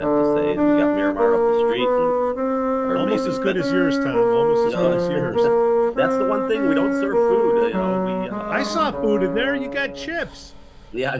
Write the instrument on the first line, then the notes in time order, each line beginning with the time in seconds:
bassoon
0.00 D3
0.55 D4
1.17 A#3
1.77 B3
2.34 C4
3.58 C#4
4.12 A#3
4.73 F3
5.32 A#3
5.95 C4
6.52 C#4
7.11 A#3
7.71 F#3
8.29 G#3
8.90 C#3